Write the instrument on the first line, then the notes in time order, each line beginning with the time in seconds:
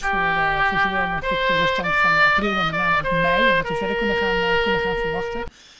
oboe
0.02 G4
1.22 C5
1.83 D5
2.42 D#5
2.72 D5
3.03 C5
3.64 A#4